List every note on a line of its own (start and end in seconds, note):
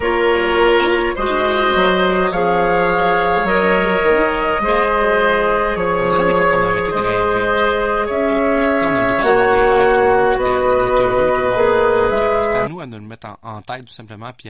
0.00 1.13 A#3
0.00 1.17 F4
0.00 1.14 A#4
0.00 1.16 C#5
1.15 1.75 G#3
1.15 2.32 F#4
1.15 2.30 C5
1.15 2.31 D#5
1.75 2.31 F#3
2.31 3.44 F3
2.31 3.46 G#4
2.31 4.62 C#5
2.31 3.46 F5
3.44 4.01 F#3
3.44 4.62 A#4
3.44 5.75 D#5
4.02 4.60 D#3
4.61 5.75 G#3
4.61 9.23 G#4
4.61 5.77 C5
5.75 6.91 F3
5.75 6.91 C#5
5.75 6.90 C#5
6.90 8.09 G#3
6.90 8.06 C5
6.90 8.06 D#5
8.06 9.22 C#4
8.06 10.37 C#5
8.06 9.22 E5
9.22 10.37 A#3
9.22 11.53 F#4
9.22 10.38 F#5
10.37 11.52 B3
10.37 12.67 B4
10.37 12.09 D#5
11.54 12.11 A#3
11.54 12.67 G#4
12.09 12.67 G#3
12.09 12.67 E5